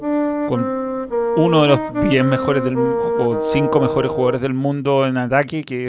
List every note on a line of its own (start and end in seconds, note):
0.00 0.52 D4
0.52 1.07 C4
1.09 1.64 A#3
1.64 1.92 D#4
1.93 2.16 D4
2.16 2.71 C4
2.74 3.29 A#3
3.29 4.39 D#3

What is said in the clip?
con uno de los 10 mejores del, o 5 mejores jugadores del mundo en ataque, que